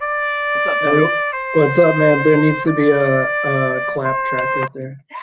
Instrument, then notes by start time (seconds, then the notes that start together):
trumpet
0.00 D5
1.32 C5
2.66 D5
4.03 C5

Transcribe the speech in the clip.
What's up, Tony? Hello. What's up, man? There needs to be a, a clap track right there.